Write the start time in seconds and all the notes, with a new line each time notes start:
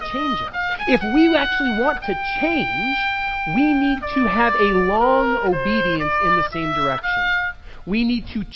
0.00 D#5
0.53 F5
0.78 G#5
1.00 F#5
2.01 G5
4.01 D5
4.99 A#4
5.52 C5
5.99 D5
6.51 E5
7.02 F5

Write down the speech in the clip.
change us. If we actually want to change, we need to have a long obedience in the same direction. We need to